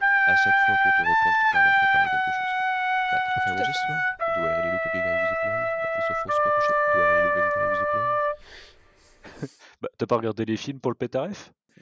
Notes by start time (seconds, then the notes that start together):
0.00 G5
1.04 A5
1.54 G5
2.05 F#5
4.19 E5
6.27 D5